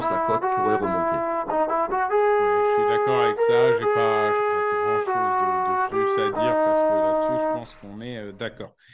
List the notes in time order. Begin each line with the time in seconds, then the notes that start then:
0.00 E4
0.41 F#4
0.82 E4
1.50 D#4
1.68 E4
1.90 F#4
2.10 G#4
3.36 A#4
3.81 G#4
5.06 F#4
5.91 G4
6.35 D#4